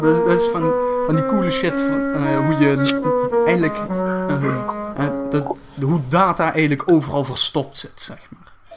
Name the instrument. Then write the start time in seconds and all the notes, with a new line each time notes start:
bassoon
0.00 A#3
0.59 B3
1.11 C4
1.66 C#4
2.22 D#4
2.74 C#4
3.01 B3
3.30 A#3
3.60 G#3
3.88 F#3
4.40 G#3
4.96 C#3